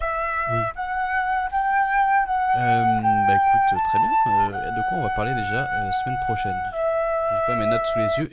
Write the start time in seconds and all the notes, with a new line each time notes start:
0.00 E5
0.75 F#5
1.51 G5
2.25 F#5
3.02 G5
3.74 A5
4.51 F#5
6.72 E5